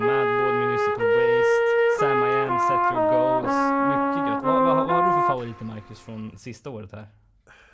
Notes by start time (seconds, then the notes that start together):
0.00 G#4
0.99 A#4
1.98 G#4
2.47 F4
2.94 D#4
3.44 C#4
4.42 C4
4.88 F4